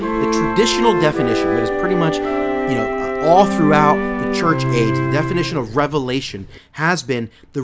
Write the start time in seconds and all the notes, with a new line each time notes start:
0.00 A3 E4 A4 C5
0.58 F4
1.09 B3 E4 G4 D5
1.69 D4
2.24 C4 E5
2.83 C4
3.34 G3 D5
3.91 B3
4.45 C3 E4 C5